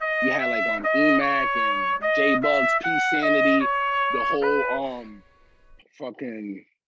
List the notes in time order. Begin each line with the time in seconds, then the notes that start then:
0.00 D#5
0.39 E5
0.83 D#5
1.20 C#5
2.01 D#5
2.42 E5
2.83 F#5
3.21 D#5
3.60 C#5
4.42 B4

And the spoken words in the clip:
you had like um Emac and J Bugs, P Sanity, the whole um fucking